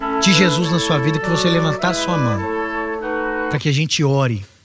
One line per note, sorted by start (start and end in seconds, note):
0.00 1.20 A3
0.00 0.28 C#4
0.00 0.59 E4
0.00 0.30 A4
0.29 0.59 D4
0.29 0.60 B4
0.60 1.20 E4
0.60 1.80 A4
0.60 1.20 C#5
1.21 1.81 F#3
1.21 1.80 F#4
1.21 1.78 D5
1.78 2.40 G#3
1.78 2.98 E4
1.78 2.36 B4
1.78 2.08 E5
2.08 2.38 D5
2.36 3.58 A3
2.36 2.96 A4
2.36 3.01 C#5
2.98 3.58 D#4
2.98 3.58 F#4
2.98 3.58 B4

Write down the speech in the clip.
de Jesus na sua vida, que você levantasse sua mão para que a gente ore